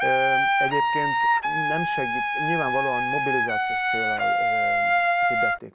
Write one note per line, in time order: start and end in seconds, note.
0.00 0.70 G5
0.70 1.40 A#5
1.42 3.49 G#5
3.49 4.18 F#5
4.19 5.58 F5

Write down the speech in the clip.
Egyébként nem segít, nyilvánvalóan mobilizációs célral hirdették